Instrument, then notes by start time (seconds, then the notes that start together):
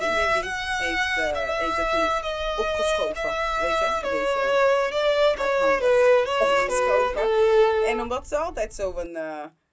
violin
0.00 E5
0.42 F#5
1.34 E5
2.22 D#5
3.15 E5
4.03 C#5
4.91 D5
5.37 C#5
5.80 B4
6.25 C#5
6.68 B4
7.17 A4